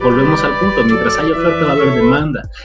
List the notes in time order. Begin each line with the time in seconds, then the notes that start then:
0.00 G3 G4 B4 D5
0.86 F#3 A4 D5
1.32 E3 B4 E5
1.73 A3 A4 C#5
1.97 B4